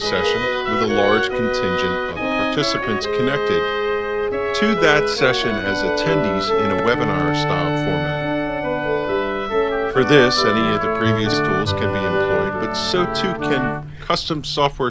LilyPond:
<<
  \new Staff \with { instrumentName = "oboe" } { \time 4/4 \tempo 4 = 139 dis''4. e''8 fis''4 dis''4~ | dis''4 gis''4 e''8 dis''4.~ | dis''2 e''2 | fis''2 e''2 |
fis''1~ | fis''4 e''2 d''4~ | d''4 cis''4 d''4 b'4~ | b'4 a'4 g'4 fis'4 | }
  \new Staff \with { instrumentName = "oboe" } { \time 4/4 b'2 cis''4 b'4~ | b'4 dis''4 cis''4 c''4~ | c''2 cis''4 b'4 | cis''4 b'2 a'4~ |
a'1 | b'2 a'8 g'8 fis'4 | e'2 fis'4 d'4~ | d'2 e'4 d'4 | }
  \new Staff \with { instrumentName = "horn" } { \time 4/4 gis'4 fis'2.~ | fis'4 dis'4 e'8 fis'8 gis'4~ | gis'1 | fis'8 e'8 d'2 cis'4 |
d'1~ | d'2 cis'4 d'4 | b8 g8 a2 g4~ | g4 a2. | }
  \new Staff \with { instrumentName = "tuba" } { \time 4/4 gis8 ais8 b4 ais4 b4~ | b4 c'4 cis'4 gis4~ | gis2 cis'4 gis4 | ais4 b8 a8 g4 a4 |
d2. d'8 cis'8 | b8 a8 g4 a4 b4 | g8 e8 a8 a,8 d4 g,4 | g4 fis4 cis4 d4 | }
>>